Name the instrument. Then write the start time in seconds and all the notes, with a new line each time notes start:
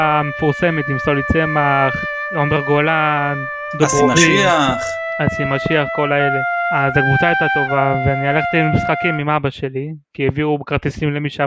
trumpet
0.00 D5
3.84 C5
4.62 E5
6.18 F5
6.94 G5
7.68 F5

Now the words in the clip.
המפורסמת עם סולי צמח, עומר גולן, אסי משיח. אסי משיח, כל האלה. אז הקבוצה הייתה טובה ואני הלכתי למשחקים עם אבא שלי כי העבירו כרטיסים למי שהיה